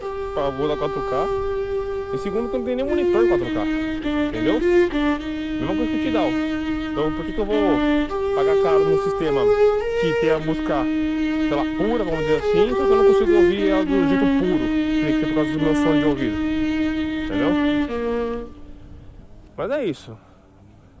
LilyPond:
\new Staff \with { instrumentName = "viola" } { \time 4/4 \tempo 4 = 104 g'1~ | g'4 f'4 dis'4 d'8 dis'8 | f'8 d'8 dis'2.~ | dis'4 d'4 g'2 |
gis'4 ais'4 dis'2~ | dis'4 ais'8 gis'8 g'4 f'8 dis'8 | cis'4 dis'2 d'4 | dis'2 d'4 ais4 | }